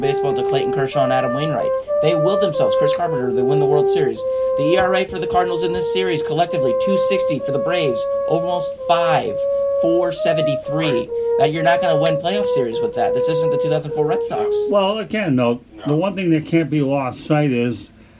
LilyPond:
\new Staff \with { instrumentName = "horn" } { \time 4/4 \tempo 4 = 130 g'2 d''4. c''8 | d''4. c''4 b'8 g'4~ | g'4 c''2 ais'4~ | ais'2 c''2 |
cis''2. c''4 | cis''2 dis''4 cis''8 b'8 | ais'4 cis''4. b'4 ais'8 | b'2 ais'4 gis'4 | }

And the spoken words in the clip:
baseball to Clayton Kershaw and Adam Wainwright. They willed themselves. Chris Carpenter, they win the World Series. The ERA for the Cardinals in this series collectively 260 for the Braves, almost 5, 473. Right. That you're not going to win playoff series with that. This isn't the 2004 Red Sox. Well, again, though, the one thing that can't be lost sight is